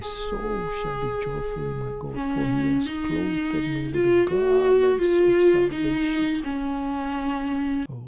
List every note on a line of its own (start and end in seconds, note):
0.01 2.14 G#4
2.14 2.86 C#4
2.86 3.93 D#4
3.93 4.27 F4
4.27 4.98 F#4
4.98 5.70 F4
5.71 6.42 D#4
6.43 7.86 C#4